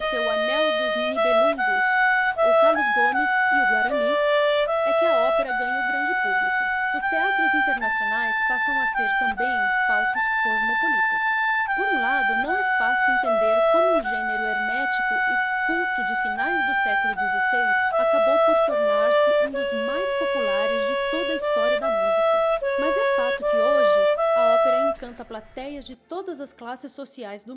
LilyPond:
\new Staff \with { instrumentName = "clarinet" } { \time 4/4 \tempo 4 = 77 dis''4. e''8 fis''4 e''8 gis''8 | fis''4 d''4 e''4 fis''4~ | fis''4 g''4 a''4. g''8 | fis''4 a''2 g''4 |
fis''4 e''4 fis''2~ | fis''4 g''4 fis''4 e''4 | d''4 cis''2~ cis''8 d''8 | e''4 cis''4 d''4 e''4 | }